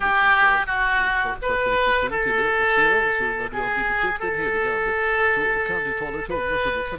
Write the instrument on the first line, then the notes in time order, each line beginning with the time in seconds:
oboe
0.00 G4
0.66 F#4
1.41 B4
2.10 A4
3.52 G#4
4.19 A4
6.29 B4